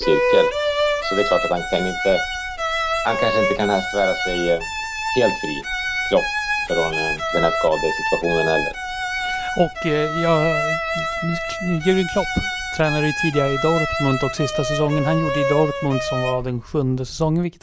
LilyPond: \new Staff \with { instrumentName = "violin" } { \time 4/4 \tempo 4 = 117 b'4 d''4 e''4 fis''4~ | fis''4 e''4 cis''4 fis''4~ | fis''4 a''2 fis''4 | gis''4 fis''8 gis''8 e''4 a''4 |
gis''4 fis''2 e''4~ | e''2. fis''4~ | fis''4 gis''4 e''2 | dis''4 cis''2 dis''4 | }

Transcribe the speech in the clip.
cirkel. Så det är klart att han kan inte, han kanske inte kan svära sig eh, helt fri, Klopp, från eh, den här skadesituationen heller. Och eh, ja, Jürgen Klopp tränade ju tidigare i Dortmund och sista säsongen han gjorde i Dortmund som var den sjunde säsongen, vilket